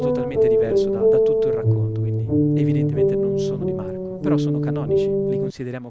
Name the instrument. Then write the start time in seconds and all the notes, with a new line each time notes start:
tuba
0.00 B3
0.34 A3
0.70 G3
0.99 A3
1.63 A2
2.28 D3
2.94 G3
3.60 F#3
4.21 D3
4.87 G3